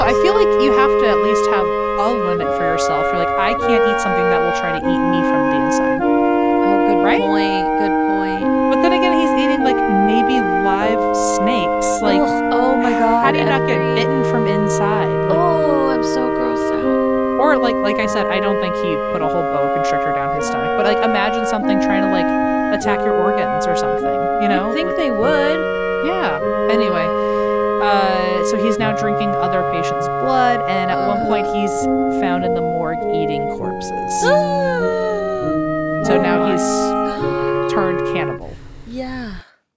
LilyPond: <<
  \new Staff \with { instrumentName = "flute" } { \time 4/4 \tempo 4 = 50 dis''2 f''4 g''4 | gis''4 f''4 g''4 gis''4 | g''4 f''2 dis''4~ | dis''1 |
f''4 fis''4 gis''4 fis''4 | f''8 dis''2.~ dis''8 | f''1 | gis''4 dis''2 cis''4 | }
  \new Staff \with { instrumentName = "saxophone" } { \time 4/4 c''2 cis''2 | c''4 ais'2 c''4 | g'4 c''4 ais'2~ | ais'2 c''2 |
cis''2 dis''4 c''4 | cis''2 c''2 | cis''2 gis'4 ais'4~ | ais'2 gis'2 | }
  \new Staff \with { instrumentName = "clarinet" } { \time 4/4 gis'2. ais'4 | dis'4 f'4 dis'2~ | dis'2 d'4 g'4~ | g'2. gis'4~ |
gis'4 ais'4 dis'4 gis'4~ | gis'4 ais'4 gis'2~ | gis'2 cis'2~ | cis'2 c'4 f'4 | }
  \new Staff \with { instrumentName = "tuba" } { \time 4/4 gis2 cis'4 ais4 | c'4 d'4 dis'4 c'4 | ais4 gis4 ais4 dis4~ | dis4 dis'4 c'4 gis4 |
cis'4 ais4 c'4 gis4 | cis'4 fis4 gis2 | cis2 cis'8 c'8 ais8 gis8 | fis8 f8 fis8 dis8 gis4 cis4 | }
>>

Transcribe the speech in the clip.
I feel out. like you have to at least have a limit for yourself. You're like, I can't eat something that will try to eat me from the inside. Oh, good right? point. Good point. But then again, he's eating like maybe live snakes. Like, Ugh, oh my god. how do you not get bitten from inside? Like, oh, I'm so grossed out. or like, like I said, I don't think he put a whole boa constrictor down his stomach. But like, imagine something trying to like attack your organs or something. You know, You'd think Like- they would. Yeah. Anyway, uh, so he's now drinking other patients' blood, and at one point he's found in the morgue eating corpses. so So now he's Oh God. turned cannibal. Yeah.